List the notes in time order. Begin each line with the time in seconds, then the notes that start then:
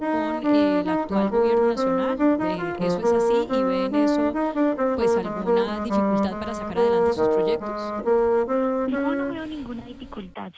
0.00 D#4
0.42 D4
0.84 D#4
1.10 G3
1.30 A#3
1.75 C4
2.17 D4
2.38 D#4
2.57 F4
2.78 F3
3.01 A#3
3.48 C4
3.90 D4
4.33 D#4
4.54 D4
4.76 C4
4.99 A#3
5.23 G#3
5.44 A#3
5.65 G#3
5.88 G3
6.29 G#3
6.74 A#3
7.15 D#3
7.60 G#3
8.04 A#3
8.46 C4
8.91 C#4